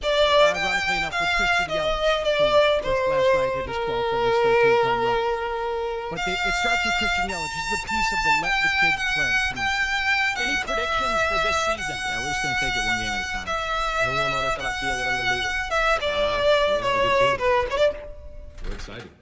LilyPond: \new Staff \with { instrumentName = "violin" } { \time 4/4 \tempo 4 = 107 d''4 g''4 f''4 dis''4 | d''4 c''4. ais'4.~ | ais'2. f''4~ | f''4 ais''4 a''4 g''4 |
fis''4 g''4. fis''8 e''4~ | e''4 fis''2. | e''2 fis''2 | e''8 d''4. cis''4 b'8 cis''16 d''16 | }